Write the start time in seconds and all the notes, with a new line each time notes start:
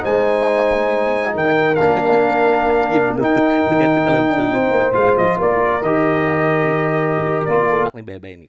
0.00 G#3 D#4 C5 G#5
1.33 D#3 A#4 G5
1.74 A#3 D4 F5
3.19 D#4 G5
3.66 D#3
4.09 D#4
4.29 D4
4.51 C4 C5
4.71 A#3
4.93 G#3 F4 F5
5.16 F3 D#5
5.37 A#3 A#4 D5
5.81 D#3 G4 D#5
7.44 A#3 F4 D5
7.69 A4